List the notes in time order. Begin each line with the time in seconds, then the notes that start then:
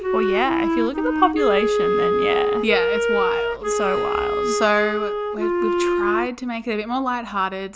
0.00 F#4
0.43 E4
0.90 D#4
1.34 G#4
2.66 A#4
3.61 G#4
5.37 F4